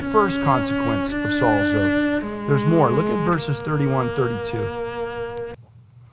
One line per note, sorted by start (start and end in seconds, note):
0.00 1.10 C#4
1.10 2.21 D4
2.21 3.32 G#3
3.33 5.55 A#3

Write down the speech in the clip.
first consequence of Saul's oath. There's more. Look at verses 31 32.